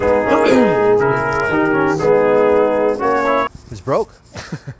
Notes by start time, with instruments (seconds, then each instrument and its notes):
0.00 tuba G#3, trombone B3, horn D#4, trumpet G#4
0.24 tuba A#3, trombone C#4
0.51 tuba B3, trombone D#4, horn G#4
0.74 tuba G#3
0.99 tuba C#3, trombone E4, trumpet A#4
1.48 tuba D#3, trombone D#4, horn G4
1.72 trombone C#4
1.98 tuba G#3, trombone B3, horn D#4, trumpet G#4
2.97 tuba A#3, horn C#4, trombone F#4, trumpet C#5
3.26 trombone E4